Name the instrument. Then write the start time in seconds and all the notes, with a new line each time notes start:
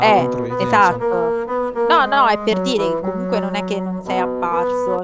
bassoon
0.00 B2
0.48 B3
0.99 A#3
1.46 B3
1.74 A#3
2.00 G#3
2.50 F#3
2.76 E3
3.01 F#3
4.04 B2
4.49 B3